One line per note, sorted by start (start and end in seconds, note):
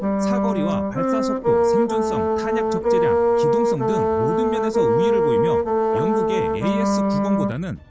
0.00 0.93 G3
0.93 1.40 C4
1.43 1.87 A#3
1.87 2.80 A3
2.83 3.76 A#3
3.78 4.72 A3
4.72 5.64 A#3
5.64 6.58 A3
6.60 7.52 G3